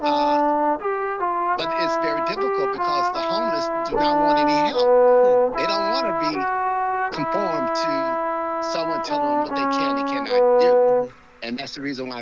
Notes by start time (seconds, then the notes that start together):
0.00 D4
0.80 G4
1.19 F4
1.59 E4
2.36 G4
2.77 F4
3.14 E4
3.94 D4
4.72 B3
5.54 E4
6.33 F#4
7.12 E4
9.08 D4
9.49 C#4
10.27 B3